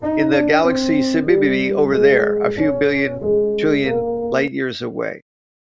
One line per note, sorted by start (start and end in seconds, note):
0.02 0.30 D#4
0.30 0.62 D4
0.62 1.26 C4
1.26 1.90 G3
1.91 2.55 G#3
2.57 3.21 C#4
3.22 3.85 G#3
3.85 4.48 A#3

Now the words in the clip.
in the galaxy Sibibibi over there, a few billion trillion light years away.